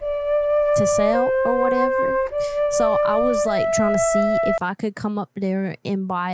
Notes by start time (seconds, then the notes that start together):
0.00 D5
1.13 C5
2.30 D5
3.46 E5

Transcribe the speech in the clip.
to sell or whatever. So I was like trying to see if I could come up there and buy